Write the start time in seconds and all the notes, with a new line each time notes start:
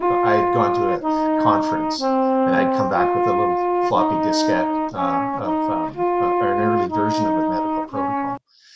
0.00 F4
1.00 D#4
1.97 C4
2.94 F4
3.92 D#4
4.92 C#4
5.41 D#4
5.93 F4
6.87 D#4
7.88 C#4